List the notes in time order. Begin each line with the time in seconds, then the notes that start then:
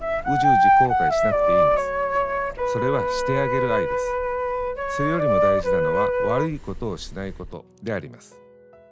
0.00 E5
0.23 F#5
0.43 G5
0.87 F#5
1.09 E5
1.31 D5
1.75 C#5
2.56 B4
4.76 C#5
5.18 D5
5.63 B4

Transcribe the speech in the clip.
うじうじ後悔しなくていいんです。それはしてあげる愛です。それよりも大事なのは悪いことをしないことであります。